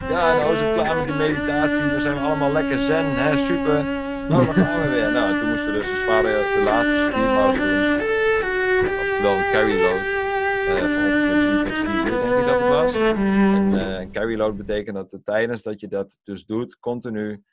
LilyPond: \new Staff \with { instrumentName = "cello" } { \time 4/4 \tempo 4 = 139 c'8 b8 a4 b8 cis'8 d'4~ | d'4 cis'2.~ | cis'2~ cis'8 d'4.~ | d'4. fis'4 g'4 d'8~ |
d'8 c'4 d'4 a'4 fis'8~ | fis'8 g'2 a'8 g'4~ | g'4 d'2 dis'8 e'8 | b2 a8 g4. | }